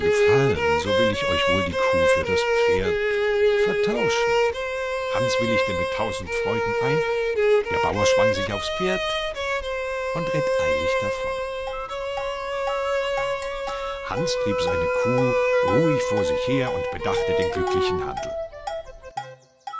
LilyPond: \new Staff \with { instrumentName = "violin" } { \time 4/4 \tempo 4 = 106 gis'4 ais'8 c''8 cis''4 c''4 | ais'4 gis'2 ais'4 | c''2. ais'4~ | ais'4 gis'8 ais'8 c''8. cis''16 dis''4~ |
dis''8 cis''8 c''2.~ | c''4 cis''2.~ | cis''4 b'2.~ | b'2 ais'4 fis'4 | }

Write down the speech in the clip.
Gefallen, so will ich euch wohl die Kuh für das Pferd vertauschen. Hans willigte mit tausend Freuden ein, der Bauer schwang sich aufs Pferd und ritt eilig davon. Hans trieb seine Kuh ruhig vor sich her und bedachte den glücklichen Handel.